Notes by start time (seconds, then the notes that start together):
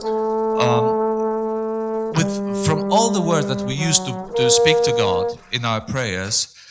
0.00 A3
2.18 G3
3.75 F#3
4.29 A#3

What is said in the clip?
um, with from all the words that we use to to speak to God in our prayers,